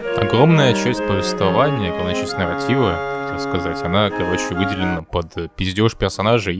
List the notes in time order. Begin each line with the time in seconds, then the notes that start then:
0.00 A#3 F4 A#4 C#5
0.25 G#3
0.46 G3 D#4 D#5
0.70 C#5
0.91 G#3 G#4 C5
1.19 F#3
1.37 F3 C#4 C#5
1.58 C#3
1.82 G#3 D#5
2.08 C4
2.27 C#3 C#4 F5
4.06 C4 D#4 G#5
4.52 C#4 F5
4.76 D#4 F#5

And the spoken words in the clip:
Огромная часть повествования, огромная часть нарратива, хотел сказать, она, короче, выделена под пиздеж персонажей и